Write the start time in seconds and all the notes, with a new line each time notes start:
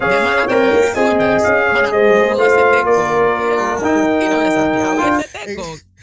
0.00 C#4 G#4 C#5 F5
0.47 C4 A#4 G5
0.73 A#3
0.93 C4 G#4 D#5 G#5
1.18 G5
1.43 C#4 F5
1.65 C#5
1.90 G#3 C5 D#5
2.37 A3 F4 F5
2.83 A#3 A#4 D5
3.81 D#4 G5
4.97 D4 F4